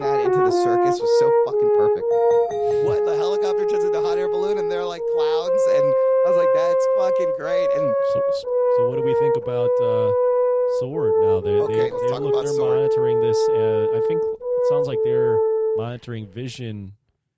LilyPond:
\new Staff \with { instrumentName = "horn" } { \time 4/4 \tempo 4 = 121 gis'8 fis'8 f'4 ais'4 gis'4 | ais'4 gis'2.~ | gis'2 ais'4 c''4~ | c''2. cis''4~ |
cis''4 b'4 ais'4 b'4~ | b'2 a'4 gis'8 a'8 | b'8 gis'8 a'2.~ | a'4 b'4 a'2 | }